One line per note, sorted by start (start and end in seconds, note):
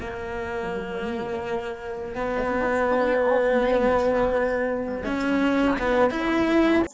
0.00 2.15 A#3
2.15 5.04 B3
5.05 5.77 C#4
5.78 6.11 B3
6.11 6.83 E4